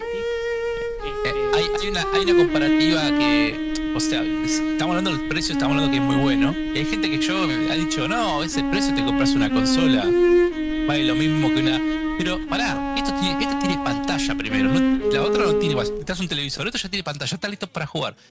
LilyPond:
\new Staff \with { instrumentName = "viola" } { \time 4/4 \tempo 4 = 120 ais'2 gis'2 | g'8 f'8 dis'4 d'4 dis'4~ | dis'2. cis'4~ | cis'4 dis'2.~ |
dis'4 cis'2 c'4 | f'4 dis'2.~ | dis'4 cis'2.~ | cis'4 c'4 gis2 | }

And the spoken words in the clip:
stick. Este, eh, hay, hay una, hay una comparativa que, o sea, estamos hablando del precio, estamos hablando que es muy bueno. Y hay gente que yo me ha dicho, no, ese precio te compras una consola, vale lo mismo que una. Pero pará, esto tiene, esto tiene pantalla primero, no, la otra no tiene, necesitas un televisor, esto ya tiene pantalla, está listo para jugar.